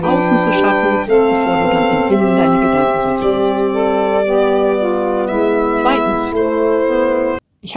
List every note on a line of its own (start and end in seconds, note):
0.00 0.53 F3
0.00 1.06 D4
0.00 1.05 B4
0.00 1.08 G5
0.53 1.05 G3
1.06 1.59 A3
1.06 4.22 C4
1.06 2.12 A4
1.06 2.11 F5
1.61 2.13 B3
2.11 3.19 C4
2.11 3.72 G4
2.11 3.16 E5
3.20 5.31 G3
3.20 5.27 D5
3.72 4.24 A4
4.22 6.33 B3
4.22 4.77 G4
4.77 5.27 F4
5.27 6.31 G#3
5.27 7.38 E4
5.27 6.32 E5
6.31 7.36 A3
6.31 6.86 A3
6.31 7.39 C5
6.86 7.38 B3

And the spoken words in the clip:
Außen zu schaffen, bevor du dann im Innen deine Gedanken sortierst. Zweitens, ich